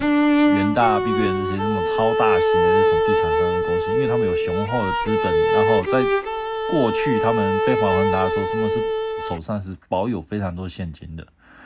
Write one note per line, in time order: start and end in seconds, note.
0.00 0.77 D4
0.80 1.57 F#4
1.57 4.67 A4
4.67 5.06 A#4
5.06 5.84 A4
5.84 6.23 G4
6.24 9.35 A4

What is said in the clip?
元大、碧桂园这些这么超大型的这种地产商的公司，因为他们有雄厚的资本，然后在过去他们非法还达的时候，他们是手上是保有非常多现金的。